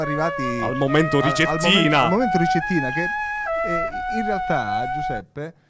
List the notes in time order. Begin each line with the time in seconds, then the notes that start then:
0.00 C#5
0.86 D#5
1.73 E5
2.18 F#5
2.60 G#5
3.46 E5
3.91 F#5